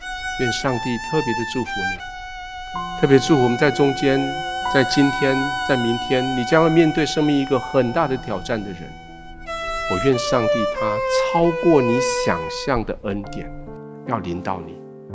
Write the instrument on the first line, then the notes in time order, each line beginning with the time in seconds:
violin
0.00 F#5
0.67 A5
1.65 G5
1.99 F#5
9.46 E5
10.12 D5
10.75 C5
11.43 B4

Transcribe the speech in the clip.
愿上帝特别的祝福你，特别祝福我们在中间，在今天，在明天，你将要面对生命一个很大的挑战的人。我愿上帝他超过你想象的恩典要临到你，